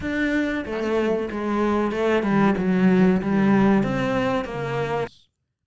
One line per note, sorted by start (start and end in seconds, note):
0.01 0.64 D4
0.65 1.29 A3
1.31 1.91 G#3
1.91 2.22 A3
2.22 2.54 G3
2.57 3.21 F#3
3.21 3.83 G3
3.83 4.44 C4
4.44 5.07 A#3